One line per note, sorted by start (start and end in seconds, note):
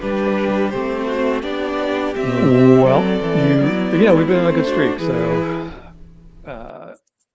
0.00 0.73 G3
0.00 0.71 D4
0.00 1.06 G4
0.00 0.70 B4
0.70 1.43 A3
0.70 1.42 C4
0.70 1.41 C5
1.06 1.42 F#4
1.42 2.14 B3
1.42 2.14 D4
1.42 2.85 G4
1.42 2.14 D5
2.15 3.57 C4
2.15 2.84 C4
2.15 2.85 E5
2.84 3.19 F#3
2.84 3.57 A4
2.84 4.27 D5
3.21 3.56 E3
3.59 3.92 F#3
3.59 4.30 B3
3.59 4.65 E4
3.92 4.28 G#3
4.27 4.98 A3
4.27 4.65 C4
4.27 4.97 C5
4.65 4.98 D4
4.65 4.97 F#4
4.97 5.69 E3
4.97 5.70 E4
4.97 5.69 G#4
4.97 5.69 B4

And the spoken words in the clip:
unfortunately. Yeah. Mm. Well, you you know we've been on a good streak, so uh,